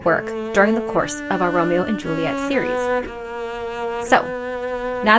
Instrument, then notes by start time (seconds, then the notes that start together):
cello
0.04 A3
0.99 D4
2.04 C#4
2.51 B3
3.06 A#3
4.07 B3